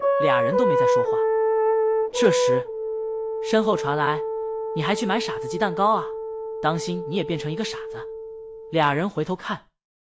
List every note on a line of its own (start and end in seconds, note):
0.00 0.51 C#5
0.51 1.04 B4
1.04 2.10 A4
2.13 2.65 B4
2.65 9.02 A4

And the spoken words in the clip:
俩人都没再说话。这时，身后传来：“你还去买傻子鸡蛋糕啊？当心你也变成一个傻子。”俩人回头看，